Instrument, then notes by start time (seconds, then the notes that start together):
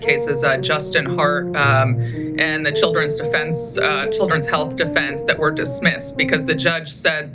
tuba
0.01 A#3
0.55 F#3
1.05 F3
1.61 A#2
2.13 D#3
2.70 A3
3.19 A#3
3.74 G3
4.02 A3
4.28 A#3
4.56 C4
4.81 D4
5.09 A#3
5.37 D#4
5.62 C#4
6.15 C4